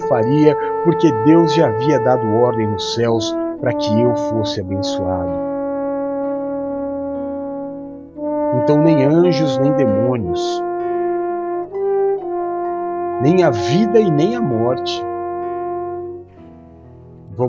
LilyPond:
\new Staff \with { instrumentName = "horn" } { \time 4/4 \tempo 4 = 118 a'1~ | a'2 e'4 d'4~ | d'4 cis'2.~ | cis'1 |
d'2 c'2 | f'2. g'4 | f'1~ | f'1 | }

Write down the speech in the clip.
faria, porque Deus já havia dado ordem nos céus para que eu fosse abençoado. Então, nem anjos, nem demônios, nem a vida e nem a morte vão